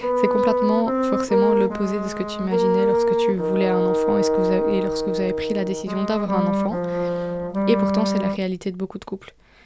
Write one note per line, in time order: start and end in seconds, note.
0.00 0.83 B3
0.84 1.26 C4
1.29 1.68 A#3
1.68 2.50 G#3
2.50 3.33 A#3
3.37 5.85 D#3
5.85 6.26 G#3
6.26 6.68 G3
6.70 7.53 F3
7.53 8.36 G3